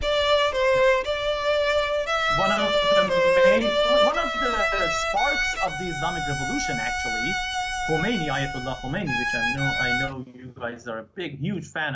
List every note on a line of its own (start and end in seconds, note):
0.01 0.52 D5
0.52 1.03 C5
1.04 2.06 D5
2.06 2.58 E5
2.58 3.08 D5
3.08 3.60 C5
3.60 4.12 D5
4.14 5.16 E5
5.16 5.55 F#5
5.56 5.67 E5
5.67 9.03 F#5
9.06 9.57 G#5
9.57 10.08 F#5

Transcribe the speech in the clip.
No. one of the main one of the sparks of the Islamic Revolution actually Khomeini Ayatollah Khomeini which I know I know you guys are a big huge fan